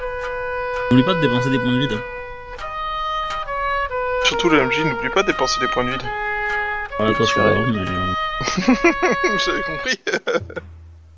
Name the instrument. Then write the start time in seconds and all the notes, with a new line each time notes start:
oboe
0.00 B4
2.60 D#5
3.46 C#5
3.89 B4
4.31 A#4
5.16 D#5
6.03 G#4
6.90 C#5
7.73 D#5
8.59 C#5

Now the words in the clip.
N'oublie pas de dépenser des points de vide. hein. Surtout le MJ, n'oublie pas de dépenser des points de vide. Voilà, toi, crois, mais. euh, J'avais compris.